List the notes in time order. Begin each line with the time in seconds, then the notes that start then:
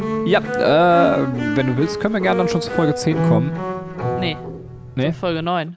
0.00 A3
0.46 B3
0.90 C#4
1.38 D4
1.77 G#3
2.27 A#3
2.68 B3
3.14 E3
3.56 F#3
4.00 B2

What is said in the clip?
Ja, äh, wenn du willst, können wir gerne dann schon zu Folge 10 kommen. Nee. Nee? Folge 9.